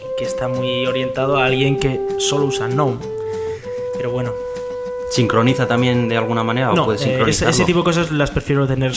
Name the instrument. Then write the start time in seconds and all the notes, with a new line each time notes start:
horn
0.00 C5
1.17 G4
2.99 A4
3.62 B4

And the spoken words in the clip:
está muy orientado a alguien que solo usa GNOME. Pero bueno. ¿Sincroniza también de alguna manera o puede eh, ese, tipo de cosas las prefiero tener